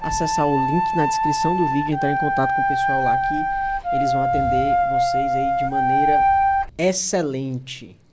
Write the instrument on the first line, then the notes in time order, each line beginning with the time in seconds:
flute
0.00 A5
1.91 G5
3.83 F5
5.69 G5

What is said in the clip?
acessar o link na descrição do vídeo e entrar em contato com o pessoal lá que eles vão atender vocês aí de maneira excelente.